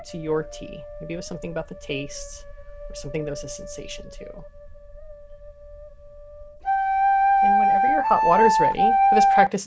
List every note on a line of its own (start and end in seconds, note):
0.00 6.61 D5
6.63 8.02 G5
8.02 8.73 A5
8.77 9.47 G5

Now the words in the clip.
to your tea. Maybe it was something about the taste or something that was a sensation too. And whenever your hot water is ready, for this practice,